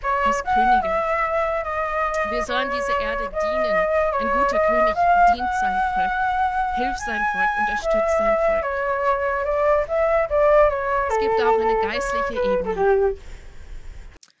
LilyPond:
\new Staff \with { instrumentName = "flute" } { \time 4/4 \tempo 4 = 146 cis''4 fis''4 e''2 | dis''2 cis''2 | dis''2 cis''4 dis''4 | f''4 fis''2.~ |
fis''4 gis''2 e''4~ | e''4 cis''2 d''4 | e''4 d''4 cis''4 a'4~ | a'4 cis''4 b'8. a'16 g'4 | }